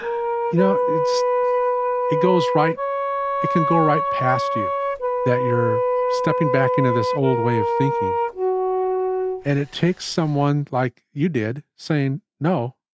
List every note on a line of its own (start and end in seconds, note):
0.00 0.55 A#4
0.55 2.75 B4
2.75 4.97 C#5
4.98 7.20 B4
7.20 8.31 A#4
8.32 9.43 F#4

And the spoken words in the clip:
You know, it's, it goes right, it can go right past you that you're stepping back into this old way of thinking. And it takes someone like you did saying, no,